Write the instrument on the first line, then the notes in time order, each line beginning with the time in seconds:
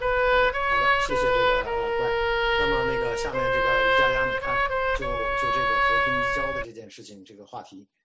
oboe
0.00 B4
0.53 C#5
1.08 B4
1.65 A#4
3.33 C5
4.41 C#5
4.69 C5
5.01 C#5